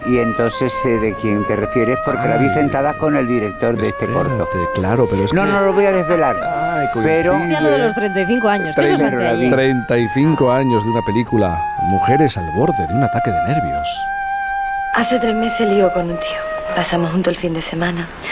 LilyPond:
\new Staff \with { instrumentName = "flute" } { \time 4/4 \tempo 4 = 112 dis''4 c''4 cis''4 dis''4 | f''4 dis''2 cis''4 | c''4 ais'4 gis'4 dis''4 | f''4 g''2.~ |
g''2~ g''8 gis''8 ais''4~ | ais''4 gis''4 g''4 gis''8 g''8 | f''2 g''2 | f''2 dis''4. cis''8 | }